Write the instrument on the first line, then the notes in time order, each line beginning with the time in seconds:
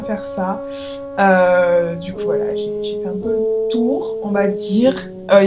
tuba
0.00 C#4
2.14 G#3
3.21 A3
4.29 G#3
4.85 F#3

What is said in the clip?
faire ça. du coup, voilà, j'ai fait un peu le tour, on va dire. Il